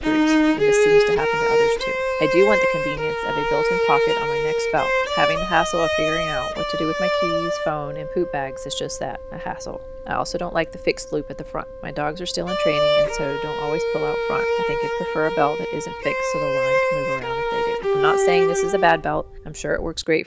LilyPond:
\new Staff \with { instrumentName = "violin" } { \time 4/4 \tempo 4 = 101 dis'4 gis'4 ais'4 c''4~ | c''4 ais'2. | c''8 d''8 dis''2 d''4~ | d''4 c''2.~ |
c''1~ | c''4 d''4 ais'2~ | ais'2. c''4~ | c''4 ais'4 g'2 | }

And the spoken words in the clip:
groups, and this seems to happen to others too. I do want the convenience of a built in pocket on my next belt. Having the hassle of figuring out what to do with my keys, phone, and poop bags is just that a hassle. I also don't like the fixed loop at the front. My dogs are still in training and so don't always pull out front. I think I'd prefer a belt that isn't fixed so the line can move around if they do. I'm not saying this is a bad belt. I'm sure it works great